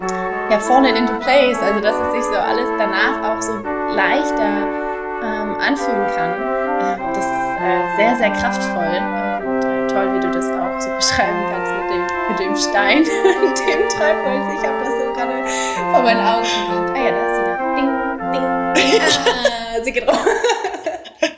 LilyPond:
<<
  \new Staff \with { instrumentName = "flute" } { \time 4/4 \tempo 4 = 99 cis''4. fis''8 e''4 d''4 | cis''2 a'2~ | a'4. f''4 e''8 f''8 g''8~ | g''8 a''4 g''4. f''8 e''8~ |
e''2~ e''16 g''16 a''4.~ | a''4. ais''2~ ais''8~ | ais''4. a''2~ a''8 | g''2 f''2 | }
  \new Staff \with { instrumentName = "trumpet" } { \time 4/4 a'2 b'8 cis''8 fis'8 gis'8 | a'2 fis'2~ | fis'4. g'2 c''8~ | c''2~ c''8 b'4 g'8~ |
g'4. c''4. ais'8 c''8~ | c''8 d''2.~ d''8~ | d''4 e''4 c''8 ais'8 c''8 a'8 | d''4 c''8 ais'8 a'2 | }
  \new Staff \with { instrumentName = "saxophone" } { \time 4/4 fis'4 e'4 b8 cis'8 d'4 | e'2 d'2~ | d'2~ d'8 c'8 d'8 e'8~ | e'8 f'8 e'8 d'8 c'8 d'4 c'8~ |
c'2~ c'8 f'4.~ | f'4. g'2~ g'8~ | g'2 f'2~ | f'4 e'4 c'2 | }
  \new Staff \with { instrumentName = "bassoon" } { \time 4/4 fis8 gis8 a4 gis8 a8 b4 | a4. a,8 d'2~ | d'4. b4 c'4 c8~ | c8 f4 g2 c8~ |
c8 c'2 f4 f'8 | e'8 d'8 c'8 ais8 c'8 ais8 a8 g8 | a8 ais8 c'4 f8 g8 gis8 f8 | ais4 c'4 f2 | }
>>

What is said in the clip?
ja fallen into place, also dass es sich so alles danach auch so leichter ähm, anfühlen kann, das ist äh, sehr, sehr kraftvoll und äh, toll, wie du das auch so beschreiben kannst mit dem, mit dem Stein und dem Treibholz. Ich habe das so gerade vor meinen Augen gehabt. Ah ja, da ist Sina. Ding, ding, ding. Ah, sie geht rum.